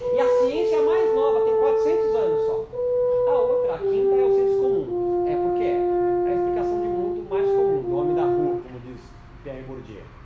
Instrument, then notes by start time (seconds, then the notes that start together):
horn
0.00 B4
0.51 A4
2.72 B4
3.79 G4
4.86 F4
7.29 G4
7.82 F4